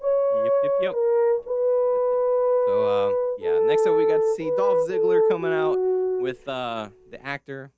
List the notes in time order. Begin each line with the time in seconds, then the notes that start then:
0.00 C#5
0.92 A#4
1.46 B4
3.41 A4
4.40 B4
4.90 A4
5.38 F#4